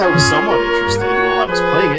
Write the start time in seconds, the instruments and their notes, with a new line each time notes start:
0.00 bassoon C#4, clarinet F4, oboe G#4, flute C#5
0.48 bassoon A#3, oboe A#4
0.96 clarinet F#4, oboe C#5, flute F#5
1.46 bassoon F3, clarinet G#4, oboe B4, flute G#5